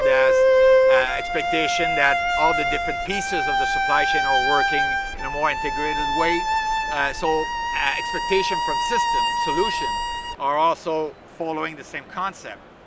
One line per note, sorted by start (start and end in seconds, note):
0.00 1.03 C5
1.06 3.08 F5
3.08 5.15 G5
5.18 7.24 A5
7.24 10.34 A#5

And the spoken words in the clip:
there's uh, expectation that all the different pieces of the supply chain are working in a more integrated way. Uh, so uh, expectation from system solution are also following the same concept.